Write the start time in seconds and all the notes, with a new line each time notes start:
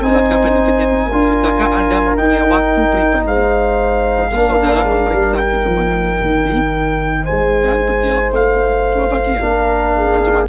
0.00 C4 D#4 C5 G#5
1.06 D4 A#4
1.12 F4
2.17 D#4 G5
3.25 G#3 C5 F5
4.30 A#3 D4 A#4
4.83 G#3
5.12 G3
5.37 D#4 G5
5.65 F3
6.21 D#3
7.23 C5 G#5
7.29 G#3
8.31 A3 F5
9.39 A#3 D4 A#4
9.96 G#4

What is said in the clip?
jelaskan benefitnya di sini. Sudahkah Anda mempunyai waktu pribadi untuk saudara memeriksa kehidupan Anda sendiri dan berdialog pada Tuhan? Dua bagian, bukan cuma